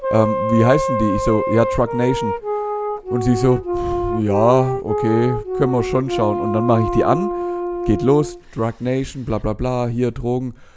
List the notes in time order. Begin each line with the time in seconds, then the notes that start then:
0.00 C5
1.84 A#4
2.39 G#4
3.02 F#4
3.61 F4
4.23 G4
4.82 G#4
5.42 F#4
6.02 F4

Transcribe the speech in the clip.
Ähm, wie heißen die? Ich so, ja, Truck Nation. Und sie so, ja, okay, können wir schon schauen. Und dann mache ich die an, geht los, Drug Nation, bla bla bla, hier Drogen.